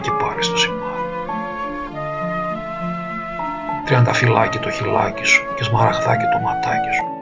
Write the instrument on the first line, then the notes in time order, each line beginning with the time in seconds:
flute
0.00 G#4
0.34 A#4
0.66 B4
1.25 C#5
1.93 D#5
2.54 E5
3.83 D#5
5.12 C#5
5.76 D#5
6.08 F5
6.38 F#5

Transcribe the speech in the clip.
και πάλι στο σημάδι. Τριανταφυλάκι το χυλάκι σου και σμαραχδάκι το ματάκι σου,